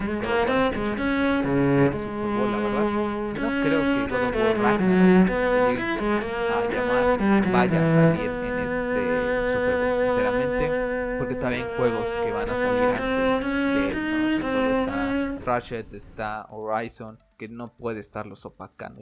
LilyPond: \new Staff \with { instrumentName = "cello" } { \time 4/4 \tempo 4 = 125 gis8 ais8 c'8 gis8 cis'4 cis4 | gis2. cis'4~ | cis'8 b8 a8 gis8 fis4 b4 | e'8 gis8 ais4 b4 g8 fis8 |
e4 b2.~ | b1 | ais2 b4 c'4 | cis'4 dis'4 c'4 cis'4 | }